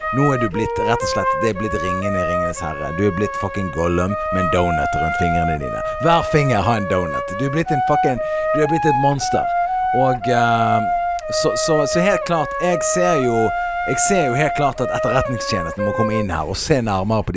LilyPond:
\new Staff \with { instrumentName = "flute" } { \time 4/4 \tempo 4 = 118 dis''4 ais'4 c''4 cis''4 | dis''4 cis''2. | dis''4 f''2 dis''4~ | dis''4 cis''2 fis''4 |
dis''4 gis''4 fis''8 f''8 fis''4 | f''2 dis''2 | cis''4 dis''4 f''2~ | f''4 dis''4 cis''4 c''4 | }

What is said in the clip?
Nå er du blitt rett og slett Det er blitt ringen i Ringenes herre. Du er blitt fucking Gollum med en donut rundt fingrene dine. Hver finger har en donut. Du er blitt en fucking Du er blitt et monster. Og uh, så, så, så, helt klart, jeg ser jo jeg ser jo helt klart at etterretningstjenesten må komme inn her og se nærmere på